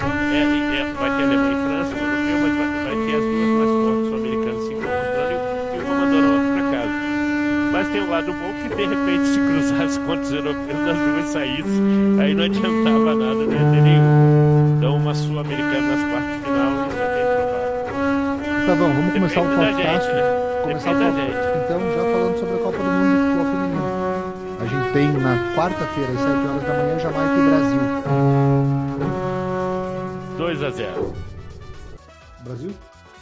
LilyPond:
\new Staff \with { instrumentName = "double bass" } { \time 4/4 \tempo 4 = 62 d'4 cis'4 d'4 a4~ | a4 b4 cis'4 d'4~ | d'4 cis'2 d'4 | g4 a4 d2 |
d'4 cis'8 b4 cis'8 d'4 | cis'8 b4 cis'8 b8 ais4 cis'8~ | cis'8 fis4 fis'8 f'8 dis'8 cis'8 b8 | cis'4 cis4 fis2 | }